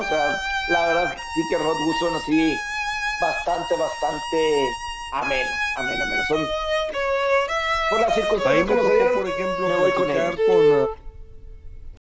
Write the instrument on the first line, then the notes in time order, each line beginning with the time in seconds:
violin
0.00 G5
1.17 A#5
2.31 G#5
3.48 A#5
5.22 G#5
5.76 F#5
6.32 D#5
6.93 C#5
7.48 E5
8.08 D#5
8.38 C#5
8.67 B4
9.25 C#5
10.36 A4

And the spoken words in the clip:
O sea, la verdad sí que Rod Woodson así bastante, bastante ameno, ameno, ameno. Son por las circunstancias como se dieron. Por ejemplo, me voy con, ellos. con uh,